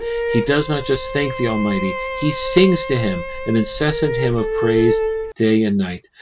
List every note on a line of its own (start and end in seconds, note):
0.00 0.48 A#4
0.48 3.86 C5
3.88 4.36 A#4
4.37 5.32 A4